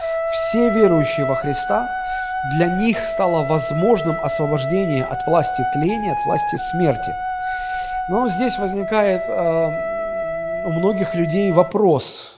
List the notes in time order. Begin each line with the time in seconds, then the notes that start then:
0.00 E5
1.41 F#5
2.91 E5
5.10 F#5
5.87 G#5
6.56 F#5
8.78 E5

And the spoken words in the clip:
Все верующие во Христа, для них стало возможным освобождение от власти тления, от власти смерти. Но здесь возникает э, у многих людей вопрос.